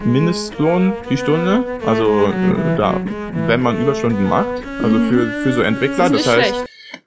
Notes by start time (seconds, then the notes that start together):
0.00 G#3
0.53 A#3
1.04 B3
1.80 A3
2.05 G#3
2.29 F#3
2.55 E3
2.81 F#3
3.08 G#3
3.33 E3
3.62 A3
4.10 B3
4.64 C#4
5.13 D4
5.64 C#4
6.14 B3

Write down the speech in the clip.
Mindestlohn die Stunde. Also äh, da, wenn man Überstunden macht, also mhm. für, für so Entwickler. Das, das heißt, schlecht.